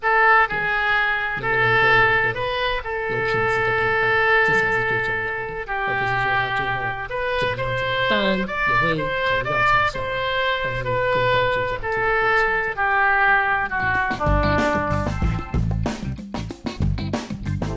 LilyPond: \new Staff \with { instrumentName = "oboe" } { \time 4/4 \tempo 4 = 127 a'4 gis'2 a'4~ | a'4 b'4 a'2~ | a'1 | g'2. b'4 |
c''2 d''4 c''4 | d''4 c''2 b'4~ | b'4 a'2 g'4~ | g'4 fis'4 d'2 | }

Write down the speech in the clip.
对，能不能够有一个有品质的陪伴，这才是最重要的，而不是说他最后怎么样怎么样。当然也会考虑到成效啦，但是更关注在这个过程这样子。